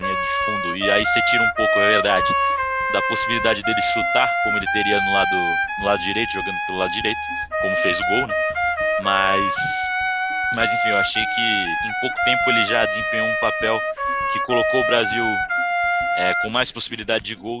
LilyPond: \new Staff \with { instrumentName = "trumpet" } { \time 4/4 \tempo 4 = 116 cis''4. dis''8 f''4 dis''4 | cis''4 c''2 f''4~ | f''4 g''2 gis''4~ | gis''2~ gis''8 dis''4 f''8 |
dis''8 f''8 dis''8 cis''4 fis''4.~ | fis''8 f''4 fis''4 gis''8 fis''8 f''8~ | f''8 dis''2~ dis''8 cis''4 | dis''4 fis''4 f''2 | }